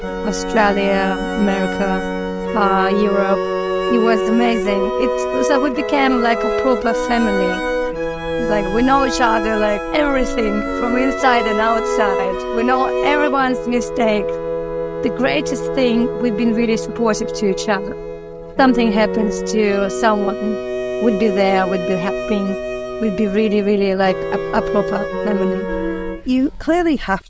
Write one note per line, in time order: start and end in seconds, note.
0.00 4.63 F#3
0.00 2.47 C#4
0.00 4.64 A#4
0.00 2.46 F#5
2.46 5.74 F#4
2.46 4.64 C#5
4.63 5.72 B3
4.63 10.65 B4
4.63 5.73 D#5
5.72 6.82 G#3
5.72 6.85 G#4
5.72 6.82 E5
6.82 7.92 B3
6.82 7.94 D#4
6.82 7.91 F#5
7.92 9.01 E3
7.92 10.67 E4
7.92 10.08 G#5
9.01 10.10 E4
10.08 11.16 C#4
10.08 12.26 E5
10.65 11.20 F#4
10.65 11.19 A#4
11.16 13.35 B3
11.16 12.27 G#4
11.16 18.56 B4
12.27 13.36 F#4
12.27 13.36 D#5
13.36 18.55 E3
13.36 18.56 G#4
13.36 19.63 E5
18.55 19.64 F#3
18.55 24.02 F#4
18.55 19.65 A#4
19.65 24.02 B2
19.65 25.10 B4
19.65 24.01 D#5
24.02 25.10 E3
24.02 25.10 G4
24.02 26.22 C#5
25.10 26.19 F#3
25.10 25.65 F#4
25.10 26.19 A#4
25.66 26.20 E4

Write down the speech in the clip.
Australia, America, uh, Europe. It was amazing. It, so we became like a proper family. Like we know each other, like everything from inside and outside. We know everyone's mistakes. The greatest thing, we've been really supportive to each other. Something happens to someone, we'd be there, we'd be helping, we'd be really, really like a, a proper memory. You clearly have